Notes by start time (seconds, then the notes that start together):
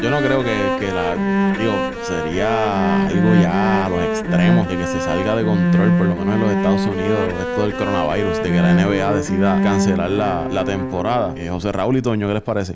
0.00 D4
0.42 C4
0.81 A#3
1.15 G3
1.57 C4
1.92 A#3
2.35 A3
2.71 G3
3.12 F3
3.49 G3
3.86 A3
4.26 F3
4.63 C4
5.40 F3
6.16 G3
6.91 A3
7.30 B3
7.71 C4
8.13 A3
8.47 F3
8.86 D3
9.27 G3
10.01 C3